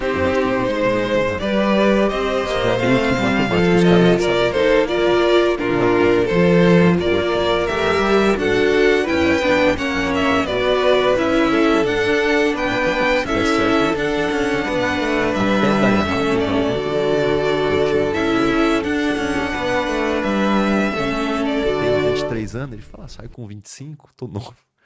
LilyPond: <<
  \new Staff \with { instrumentName = "violin" } { \time 4/4 \tempo 4 = 86 c''2 d''4 dis''4 | f''4. dis''8 d''8 c''8 d''4 | ais'4 c''4 d''4 e''4 | fis''4 g''4 fis''8 e''8 d''4 |
e''4 fis''4 g''4 e''4 | fis''2 e''4. d''8~ | d''2 e''4 fis''4~ | fis''4 e''4.~ e''16 d''4~ d''16 | }
  \new Staff \with { instrumentName = "violin" } { \time 4/4 g'4 c''4 b'4 c''4~ | c''4 a'4 ais'8 a'8 ais'4 | f'4 a'4 ais'2 | a'4 b'4 cis''4 b'4~ |
b'8 a'4. b'4 a'4~ | a'4 b'2 a'4~ | a'1 | b'2 a'2 | }
  \new Staff \with { instrumentName = "viola" } { \time 4/4 dis'2 g'2 | c'4 f'4. dis'8 f'4 | d'4 f'2 g'4 | fis'4 e'8 d'8 cis'4 fis'4 |
e'4 d'2 e'4 | d'2. cis'4 | fis'2 e'4 d'4~ | d'2 cis'4 fis'4 | }
  \new Staff \with { instrumentName = "cello" } { \time 4/4 c'4 gis4 g4 c'8 ais8 | a8 g8 f4 ais2 | ais,4 f4 ais4 a8 g8 | d'4 cis'8 b8 ais4 b4 |
cis'4 d'4 b4 cis'4 | d'8 cis'8 b8 a8 g4 a4 | d2 cis'4 d'8 cis'8 | b8 a8 g4 a4 d4 | }
>>